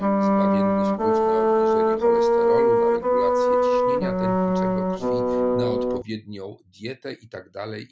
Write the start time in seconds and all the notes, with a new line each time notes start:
0.00 G3
0.97 A3
2.00 A#3
3.01 B3
4.00 F#3
4.99 B2